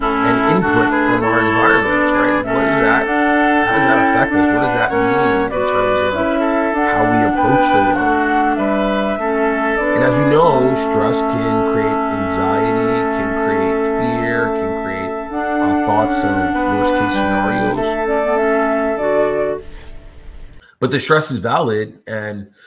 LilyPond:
<<
  \new Staff \with { instrumentName = "flute" } { \time 4/4 \tempo 4 = 98 a'4. b'8 cis''4 d''4 | e''4 fis''4 g''4 fis''4~ | fis''4 d''4 e''4 fis''4 | g''4 fis''4 e''2 |
d''4 e''2.~ | e''1~ | e''4 fis''2. | g''4 e''8 d''8 e''4 d''4 | }
  \new Staff \with { instrumentName = "oboe" } { \time 4/4 e'4 fis'8 gis'8 a'4. gis'8 | a'2.~ a'8 b'8 | cis''4 b'4. a'4. | b'4 fis'4 b'4 a'4~ |
a'8 gis'8 a'2.~ | a'1~ | a'2. b'4~ | b'4 a'2. | }
  \new Staff \with { instrumentName = "clarinet" } { \time 4/4 cis'4 d'4 e'4 d'4 | cis'4 d'4 e'4 d'4 | cis'4 fis'4 e'4 d'4~ | d'2. cis'4 |
d'4 cis'2.~ | cis'1~ | cis'4 d'2.~ | d'4. cis'16 b16 cis'4 fis'4 | }
  \new Staff \with { instrumentName = "bassoon" } { \time 4/4 a,4 a2 b4 | a4 d'4 cis'4 d'4 | ais4 b4 cis'4 d'4 | b4 a4 g4 a4 |
b4 a2.~ | a1~ | a4 d'4 cis'4 b4 | g4 a2 d4 | }
>>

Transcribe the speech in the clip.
and input from our environments, right? And what is that? How does that affect us? What does that mean in terms of how we approach the world? And as we know, stress can create anxiety, can create fear, can create uh, thoughts of worst case scenarios. But the stress is valid, and